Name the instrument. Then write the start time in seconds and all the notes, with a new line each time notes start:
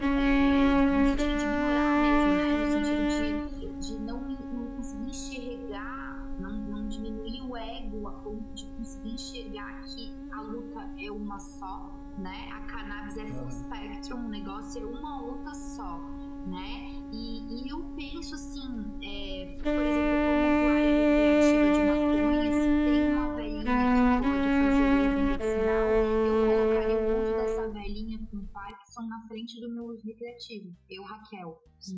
viola
0.00 C#4
1.17 D4
3.47 C#4
19.64 D4
23.65 B3
24.23 C#4
25.38 A3